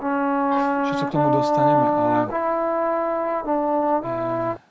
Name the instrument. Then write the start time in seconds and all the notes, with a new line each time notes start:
trombone
0.00 C#4
1.12 D4
2.30 E4
3.44 D4
4.02 E4